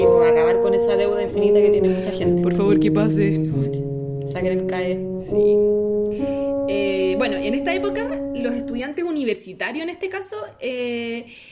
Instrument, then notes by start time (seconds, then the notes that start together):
tuba
0.00 A#3
1.34 G#3
1.78 F#3
2.22 F3
2.64 D#3
3.51 C#3
4.39 F#3
5.30 G#3
6.18 C#4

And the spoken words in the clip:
o acabar con esa deuda infinita que tiene mucha gente. Por favor, que pase. Saquen el CAE. Sí. Eh, bueno, en esta época, los estudiantes universitarios, en este caso, eh,